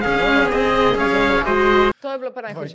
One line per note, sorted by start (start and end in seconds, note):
0.00 0.52 C#4
0.00 0.49 C#4
0.00 0.97 G#4
0.00 0.48 F5
0.49 0.94 C4
0.49 1.45 G#4
0.49 0.98 D#5
0.94 1.42 C#4
0.94 1.45 C#5
0.94 1.44 F5
1.44 1.92 G#3
1.44 1.92 F#4
1.44 1.92 C5
1.44 1.92 D#5